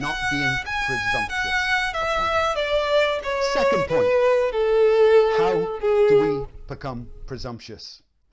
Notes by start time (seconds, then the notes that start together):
0.00 F#5
0.65 G#5
1.29 F#5
1.93 E5
2.55 D5
3.23 C#5
3.89 B4
4.52 A4
5.79 G#4